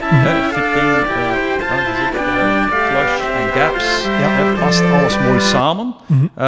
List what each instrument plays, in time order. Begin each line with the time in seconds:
0.00 cello C#4 E4, oboe E5, trumpet A5
0.26 trumpet G5
0.50 cello D4 A4, oboe D5, trumpet F5
1.05 cello E4 G4, trumpet G5
1.33 oboe C5
1.59 cello F4, trumpet A5
1.85 cello E4
2.12 cello B3 D4, oboe D5, trumpet G5
2.40 cello G3
2.70 cello A3 G4, trumpet F5
2.95 cello B3
3.18 cello C4, oboe C5, trumpet E5
3.49 cello B3
3.73 cello A3 F4, trumpet F5
4.00 cello G3 G4, trumpet E5
4.55 cello F3 A4, trumpet D5
5.07 cello G3 G4, oboe B4
5.34 cello F4